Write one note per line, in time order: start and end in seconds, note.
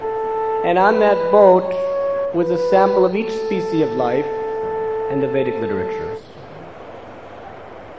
0.00 0.77 A4
0.77 1.55 B4
1.56 2.34 C#5
2.36 3.11 B4
3.11 6.23 A4